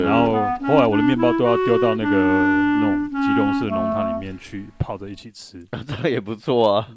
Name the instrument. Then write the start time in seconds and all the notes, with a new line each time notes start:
clarinet
0.00 C#4
0.30 B3
0.59 C#4
0.88 D4
1.15 E4
1.42 F#4
2.00 D4
3.09 C#4
3.67 A3